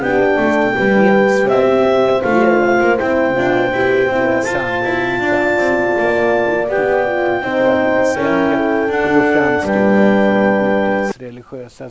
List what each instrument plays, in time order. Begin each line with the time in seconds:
0.00 double bass B3, horn D4 G4, clarinet G5
0.36 double bass A3, horn A4
0.75 double bass G3, horn G4 B4
1.48 double bass C4, horn C5, clarinet E5
2.22 double bass A3, horn F4, clarinet F5
2.80 double bass A#3
2.97 double bass C4, horn E4, clarinet G5
3.33 double bass D4, horn F4
3.72 double bass E4, horn G4
4.07 double bass C4, horn E4
4.43 double bass F4, horn F4, clarinet A5
4.83 double bass E4
5.19 double bass D4, horn D5
5.57 double bass C4
5.98 double bass A#3
6.68 double bass B3, horn G4, clarinet G5
7.05 horn F4
7.41 double bass C4, horn D#4 C5
8.14 double bass C#4, horn E4 A#4
8.56 horn A4
8.88 double bass D4, horn D4, clarinet F#5
9.62 double bass G3, horn B4, clarinet G5